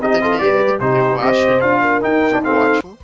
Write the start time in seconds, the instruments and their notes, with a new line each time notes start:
0.00 tuba C4, trombone D#4, horn G4, trumpet D#5
0.21 trombone F4, horn A4
0.38 tuba G3, trombone G4, horn B4, trumpet D5
0.80 tuba C3, trombone D#4, horn G4, trumpet C5
1.20 tuba C4, trombone G4, horn C5, trumpet D#5
1.60 tuba D4, trombone F4, trumpet F5
1.81 horn A#4
2.01 trombone D#4, tuba D#4, trumpet G5
2.32 trombone D4
2.44 trombone C4, horn A4, trumpet F5